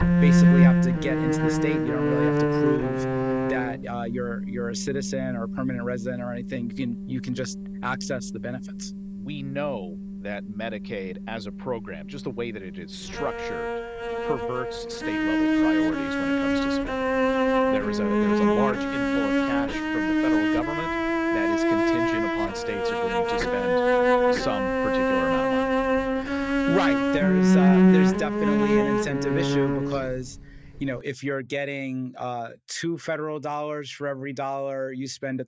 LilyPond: \new Staff \with { instrumentName = "cello" } { \time 4/4 \tempo 4 = 64 f4 dis4 d4 c4 | g1~ | g1~ | g2 ais2 |
dis'4 cis'4 c'4 gis4 | cis'4 dis'4 e'2 | ais4 b4 c'2 | cis'4 fis4 gis4 cis4 | }